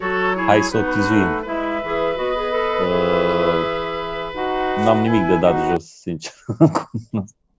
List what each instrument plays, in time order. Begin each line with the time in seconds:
0.00 bassoon F#3, clarinet F#4, oboe A4, flute C#5
0.35 clarinet E4, oboe G#4
0.70 bassoon B3, clarinet D#4, oboe F#4, flute B4
1.08 bassoon A3
1.42 bassoon G#3, clarinet E4, oboe B4, flute E5
1.83 bassoon E3, clarinet G#4
2.15 bassoon B3, clarinet F#4, flute D#5
2.35 clarinet G#4
2.51 clarinet A4
2.87 bassoon E3, clarinet G#4, flute E5
4.33 bassoon D#4, clarinet F#4, flute F#5
5.05 bassoon E4, clarinet E4, flute G#5
5.42 bassoon D#4, clarinet F#4, flute F#5